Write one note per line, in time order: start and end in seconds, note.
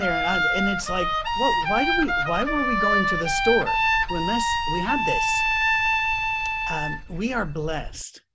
0.00 0.81 F5
0.86 1.24 D#5
1.24 1.65 A#5
1.65 2.05 G5
2.07 2.25 F5
2.25 2.45 D#5
2.45 3.24 D5
3.24 3.65 G5
3.65 4.05 A5
4.08 4.88 A#5
4.88 7.00 A5